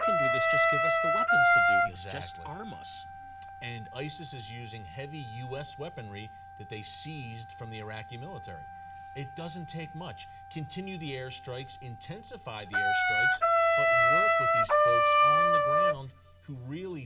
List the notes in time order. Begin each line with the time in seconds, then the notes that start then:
0.00 E5
1.27 F5
1.90 G5
12.72 F#5
13.41 E5
14.69 D5